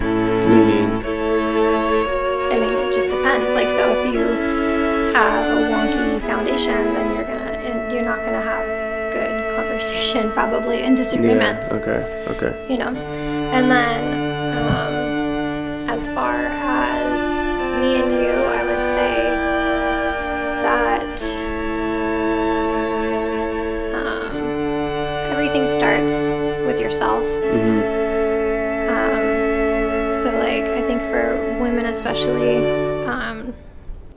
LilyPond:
<<
  \new Staff \with { instrumentName = "violin" } { \time 4/4 \tempo 4 = 58 a'4 cis''2 d''4 | e''4 fis''4 e''2~ | e''1~ | e''8 fis''2. a''8~ |
a''4. g''2~ g''8~ | g''8 a''2. fis''8~ | fis''2~ fis''8 e''4.~ | e''2. d''4 | }
  \new Staff \with { instrumentName = "violin" } { \time 4/4 e'4 a'4 cis''4 b'4 | a'2 gis'4 a'4~ | a'1~ | a'1~ |
a'8 d''2.~ d''8~ | d''8 cis''2. a'8~ | a'1~ | a'1 | }
  \new Staff \with { instrumentName = "viola" } { \time 4/4 cis'4 e'4 fis'2 | e'4 d'8 cis'8 b4 cis'4~ | cis'1~ | cis'8 d'2.~ d'8~ |
d'8 f'2 e'4 d'8~ | d'8 e'2. d'8~ | d'2~ d'8 cis'4.~ | cis'2. fis'4 | }
  \new Staff \with { instrumentName = "cello" } { \time 4/4 a,4 a4 ais4 b4 | cis'4 d'4 e'4 a4~ | a1~ | a8 d2. d'8~ |
d'4 c'8 ais8 b8 ais4.~ | ais8 a2. d8~ | d2~ d8 a4.~ | a2. d4 | }
>>